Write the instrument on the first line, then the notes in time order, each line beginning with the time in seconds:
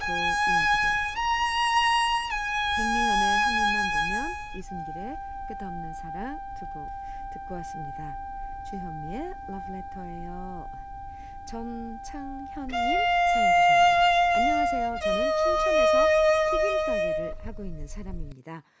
violin
0.00 G#5
1.15 A#5
2.30 G#5
4.61 G5
12.71 F5
15.01 D#5